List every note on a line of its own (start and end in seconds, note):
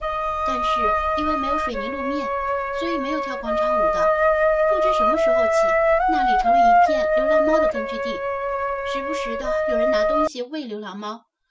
0.00 1.72 D#5
1.73 3.44 C#5
3.44 5.14 D#5
5.14 5.99 E5
5.99 6.42 F#5
6.43 6.86 F5
6.86 7.71 D#5
7.73 9.43 C#5
9.43 10.27 D#5